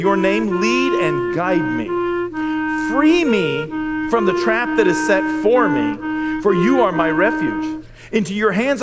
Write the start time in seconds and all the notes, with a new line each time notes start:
0.00 E4
0.47 F4
1.40 D#4
1.84 F4
2.29 D#4
3.21 A#4
3.67 D#4
4.14 F4
4.59 D#4
5.50 D4
5.97 D#4
6.44 F4
6.88 D#4